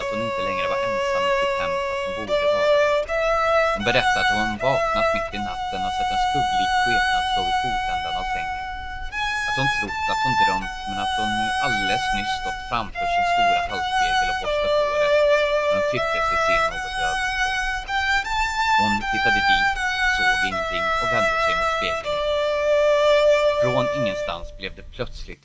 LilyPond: \new Staff \with { instrumentName = "violin" } { \time 4/4 \tempo 4 = 79 cis''2. d''4 | e''4 fis''4 e''4 fis''4~ | fis''1 | gis''4 a''4 fis''2~ |
fis''4 f''4 fis''4 d''4~ | d''4 e''4 fis''4. g''8 | a''4 g''4 fis''4 e''4~ | e''4 d''2. | }